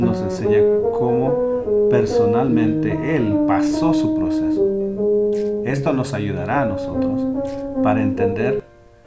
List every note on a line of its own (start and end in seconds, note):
0.00 0.42 F#3
0.43 0.82 G#3
0.82 1.24 A#3
1.25 1.64 B3
1.64 2.06 G#3
2.09 2.47 A#3
2.47 2.89 D#3
2.89 3.30 D#4
3.30 3.71 D4
3.72 4.55 D#4
4.55 4.96 G3
4.96 5.68 G#3
5.68 6.51 C#3
6.52 6.93 C#4
6.93 7.34 C4
7.34 7.75 C#4
7.75 8.16 C4
8.18 8.37 A#3
8.37 8.58 G#3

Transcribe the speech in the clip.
nos enseña cómo personalmente Él pasó su proceso. Esto nos ayudará a nosotros para entender